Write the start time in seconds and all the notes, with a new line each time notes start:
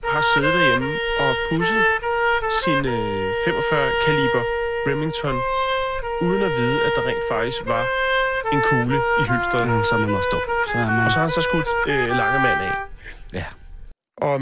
0.03 A#4
0.41 C5
0.80 A#4
1.59 A4
2.02 A#4
2.41 A4
2.62 C5
2.85 A#4
5.26 C5
6.02 A#4
7.65 C5
8.44 A4
8.89 A#4
9.27 F4
9.66 A#4
10.06 B4
10.47 A#4
10.66 G#4
10.87 F#4
11.27 B4
11.65 A#4
11.88 G#4
12.08 G4